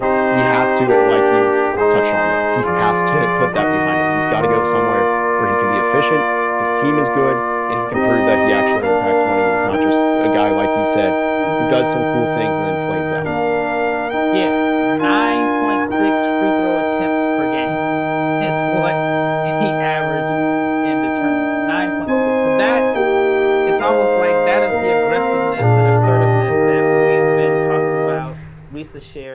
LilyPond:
<<
  \new Staff \with { instrumentName = "trumpet" } { \time 4/4 \tempo 4 = 68 c''4 g'4 c''4 d''4 | dis''4 d''2.~ | d''4 dis''4 f''4 g''4~ | g''2. f''4 |
g''4 gis''4 g''2~ | g''1~ | g''4 gis''4 g''4 f''4~ | f''4. dis''2~ dis''8 | }
  \new Staff \with { instrumentName = "horn" } { \time 4/4 g'2 gis'2 | ais'1~ | ais'4 g'4 ais'2~ | ais'1~ |
ais'1~ | ais'1~ | ais'4 c''4 g'4 c''4 | ais'4 gis'8 g'2~ g'8 | }
  \new Staff \with { instrumentName = "trombone" } { \time 4/4 dis'4 d'4 dis'4 f'4 | fis'4 f'2.~ | f'4 dis'4 d'4 dis'4~ | dis'2. d'4 |
dis'4 f'4 dis'2~ | dis'1~ | dis'1~ | dis'8 c'8 d'4 ais2 | }
  \new Staff \with { instrumentName = "tuba" } { \time 4/4 c'4 ais4 gis4 f4 | dis4 ais2.~ | ais4 c'4 ais4 dis'4~ | dis'4 dis2 ais4 |
dis'4 d'4 dis'2 | dis2. dis'4 | d'4 c'4 ais4 gis4 | ais4 ais,4 dis2 | }
>>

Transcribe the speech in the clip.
he has to, like you've touched on, though, he has to put that behind him. He's got to go somewhere where he can be efficient. His team is good, and he can prove that he actually impacts winning. And he's not just a guy, like you said, who does some cool things and then flames out. Yeah, 9.6 free throw attempts per game is what he averaged in the tournament. 9.6. So that it's almost like that is the aggressiveness and assertiveness that we've been talking about Risacher